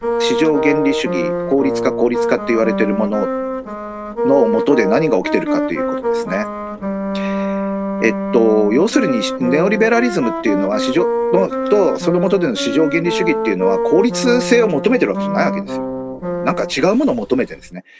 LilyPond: \new Staff \with { instrumentName = "bassoon" } { \time 4/4 \tempo 4 = 115 ais4 dis4 f4 ais,4 | ais8 gis8 g4 c'4 gis4 | ais4 dis4 dis'8 d'8 c'8 ais8 | gis4 g2.~ |
g4 c'4 f4 f'8 e'8 | d'8 c'8 ais4 c'4 f4 | cis'4 a4 ais4 f4~ | f4 g4 c4 f4 | }